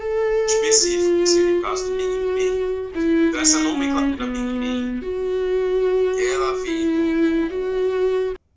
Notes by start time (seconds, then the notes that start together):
0.00 A4
0.81 F4
1.66 F#4
2.94 E4
3.34 D#4
3.73 C#4
4.19 B3
5.02 F#4
6.67 E4
7.50 F#4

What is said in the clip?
específico, que seria o caso do Meng Men. Então, essa nomenclatura Meng Men, ela vem do, do